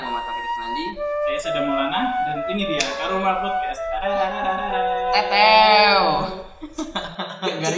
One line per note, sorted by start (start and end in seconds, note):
0.00 0.94 A#5
0.95 1.41 D5
1.43 1.89 E5
1.89 2.35 F#5
2.35 2.58 E5
2.59 2.82 D5
2.83 3.27 C#5
3.27 3.74 F#5
3.75 3.98 E5
4.02 4.26 D5
4.26 4.69 C#5
4.69 5.63 B4
5.65 6.12 A4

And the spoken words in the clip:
Muhammad Fakir Senandi. Saya Sada Maulana dan ini dia Karuma Podcast. Tetew. Gak